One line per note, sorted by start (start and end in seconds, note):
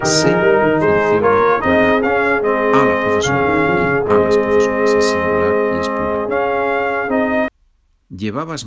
0.00 0.22 D#3
0.00 1.22 D#4
0.00 0.18 G4
0.00 0.80 A#4
0.22 0.40 F3
0.22 0.41 G#4
0.40 0.61 G3
0.40 0.81 A#4
0.61 0.81 D#3
0.80 1.21 G#3
0.80 1.21 G#4
0.80 1.21 C5
1.21 1.61 A#3
1.21 1.60 F4
1.21 1.61 A#4
1.21 1.61 C#5
1.60 2.03 C4
1.60 2.00 D#4
1.60 7.48 G#4
1.60 2.01 D#5
2.02 2.41 C#4
2.02 2.43 C#4
2.02 2.43 F5
2.41 3.22 G#3
2.41 3.24 C4
2.41 3.22 D#5
3.22 3.44 C#3
3.22 4.05 C#4
3.22 4.04 F5
3.44 3.64 D#3
3.67 3.83 F3
3.83 4.03 C#3
4.06 6.28 G#3
4.06 6.28 C4
4.06 6.30 D#5
6.28 7.08 C#4
6.28 7.10 F5
7.08 7.48 C4
7.08 7.48 D#4
7.08 7.48 D#5